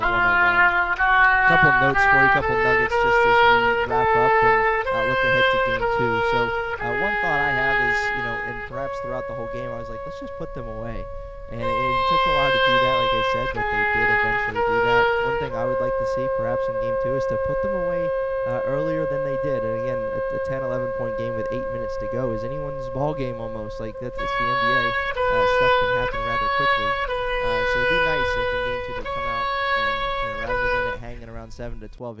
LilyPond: \new Staff \with { instrumentName = "oboe" } { \time 4/4 \tempo 4 = 62 f'4 fis'4 g'8 a'8 ais'4 | a'4 c''4 ais'4 gis'4~ | gis'4 cis''2. | c''2 gis'4 ais'4 |
c''1~ | c''1~ | c''4 cis''4 b'4 cis''4 | b'2 cis''4. b'8 | }